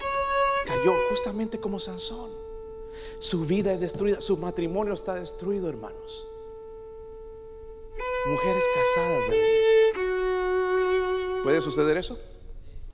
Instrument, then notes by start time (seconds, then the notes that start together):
violin
0.00 C#5
0.67 B4
1.32 A4
7.99 B4
9.29 A4
9.95 F#4